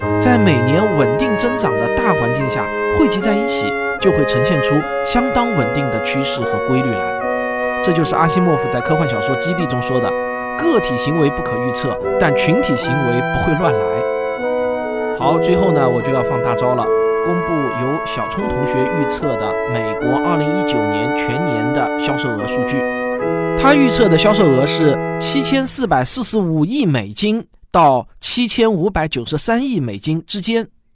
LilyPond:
<<
  \new Staff \with { instrumentName = "trumpet" } { \time 4/4 \tempo 4 = 75 c''4. cis''8 dis''4 c''4 | f''4 dis''4 f''2 | fis''4 dis''4 cis''4 fis''4 | dis''2. e''4 |
g''4 fis''2 e''4~ | e''4 cis''2 b'4 | e''4 fis''2. | dis''4 e''2. | }
  \new Staff \with { instrumentName = "horn" } { \time 4/4 gis'2 ais'4 gis'4~ | gis'4 c''4 cis''2~ | cis''4. b'8 ais'4 cis''4 | b'1~ |
b'4 c''4 b'8 a'8 gis'4 | b'4 a'2 fis'8 gis'8 | a'1 | b'1 | }
  \new Staff \with { instrumentName = "trombone" } { \time 4/4 dis'1 | cis'4 gis'2. | fis'1~ | fis'2. b4 |
e'2 dis'4 b4 | e'2. d'4 | e'4 d'2. | fis'4 gis'2. | }
  \new Staff \with { instrumentName = "tuba" } { \time 4/4 gis,4 gis4 g4 gis4 | cis'4 gis4 cis'4 b4 | ais4 b4 fis4 ais4 | b2. g8 fis8 |
e4 a4 b4 e4 | gis4 a2 b4 | cis'4 d'2. | b4 e2. | }
>>